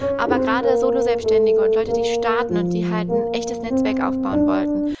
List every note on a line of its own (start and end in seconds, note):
0.00 0.30 C#4
0.30 0.61 C4
0.61 1.23 A#3
1.23 1.85 A3
1.88 2.49 A#3
2.49 3.08 F3
3.08 3.69 A#3
3.69 4.31 C4
4.31 4.93 D4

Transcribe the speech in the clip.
Aber gerade Solo-Selbstständige und Leute, die starten und die halt ein echtes Netzwerk aufbauen wollten,